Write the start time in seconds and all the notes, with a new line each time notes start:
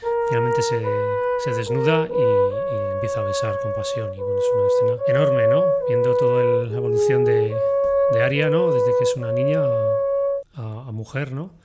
0.02 A#4
0.83 B4
1.66 A#4
2.09 B4
2.50 C#5
4.17 B4
4.98 C#5
5.80 B4
6.69 G#4
7.48 C#5
8.34 B4
9.18 C#5